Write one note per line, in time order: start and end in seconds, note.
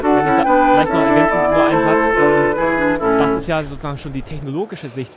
0.00 0.23 D4
0.00 0.21 F#4
0.00 0.44 A4
0.00 0.43 F#5
0.24 0.45 C#4
0.24 0.44 E4
0.43 0.87 B3
0.43 0.87 D4
0.43 0.84 B4
0.43 0.85 G5
0.84 1.07 C#4
0.84 1.30 E4
0.84 1.48 A4
0.84 1.30 E5
1.07 1.28 D4
1.28 1.51 B3
1.28 1.70 E4
1.28 1.70 D5
1.51 2.11 E4
1.51 1.70 G#4
1.70 2.13 A3
1.70 2.55 A4
1.70 2.13 C5
2.11 2.58 D3
2.11 2.54 F4
2.11 2.99 B4
2.55 3.00 E3
2.55 2.76 E4
2.55 2.98 G#4
2.76 2.98 D4
2.98 3.43 A2
2.98 3.41 C#4
2.98 3.41 E4
2.98 3.41 A4